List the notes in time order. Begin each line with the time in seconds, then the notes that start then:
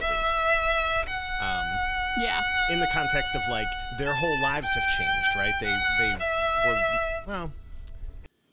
0.00 E5
1.06 F#5
4.05 A5
4.62 G5
5.63 F#5
6.19 E5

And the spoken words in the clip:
at least yeah, in the context of like their whole lives have changed, right? They they were well.